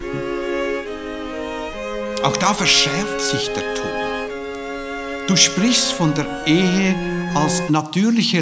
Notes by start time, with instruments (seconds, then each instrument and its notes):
0.00 cello C#4, viola F4, violin G#4 C#5
0.83 cello C4, viola D#4, violin D#5
1.30 violin A#4
1.70 cello G#3, viola G#4, violin C5
2.57 cello C#4, violin C#5 F5
3.01 violin F#5
3.43 cello C4, violin D#5 G#5
4.27 cello C#4, violin C#5 F5
5.57 cello C4
6.01 cello A#3, viola C#4, violin F#5
6.42 viola D#4
6.84 cello F3, viola F4, violin G#5
7.28 viola F#4, violin C5